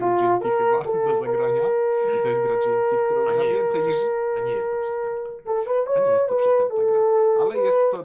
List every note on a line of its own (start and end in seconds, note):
0.00 0.41 F4
0.41 0.83 A#4
0.85 1.25 A4
1.25 5.45 A#4
5.45 5.66 A4
5.66 5.86 B4
5.86 6.28 C#5
6.28 6.69 B4
6.69 7.53 A4
7.54 7.95 B4